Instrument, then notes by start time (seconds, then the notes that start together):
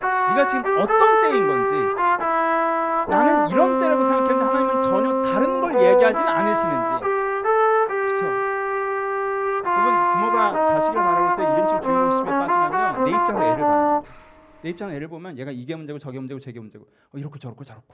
trombone
0.02 F#4
0.64 G4
0.88 A4
1.30 G4
1.97 F4
2.20 E4
3.10 D4
3.50 C4
5.72 B3
6.13 E4
7.02 G4
7.44 A4
7.89 G4
9.64 F4
10.53 D#4
10.95 F4
11.38 D#4
11.82 C4
12.28 C#4
12.47 F4
12.71 F#4
12.95 C4
13.11 F4
13.37 D#4
13.59 D4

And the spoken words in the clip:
네가 지금 어떤 때인 건지. 나는 이런 때라고 생각했는데 하나님은 전혀 다른 걸 얘기하지는 않으시는지. 그렇죠? 여러분 부모가 자식을 바라볼 때 1인칭 주인공 시점에 빠지면요 내 입장에서 애를 봐요 내 입장에 애를 보면 얘가 이게 문제고 저게 문제고 저게 문제고 어, 이렇고 저렇고 저렇고.